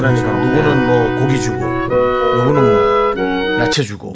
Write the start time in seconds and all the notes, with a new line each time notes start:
0.00 B2 D#4 F#4 B4
1.58 E4 C#5
1.89 B3 F#4 B4 D#5
2.19 A#3
2.51 G#3 G#4 E5
3.13 F#3 C#4 A#4 F#5
3.43 D#4